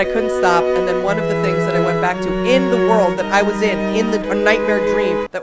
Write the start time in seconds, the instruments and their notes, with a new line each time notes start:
0.00 cello B3, viola F#4, violin B4 D#5
1.06 cello E3, viola G#4, violin E5
2.10 cello F#3, viola F#4, violin A#4 C#5
3.15 cello G3, viola D#4, violin D#5
4.23 cello G#3, violin G#4 B4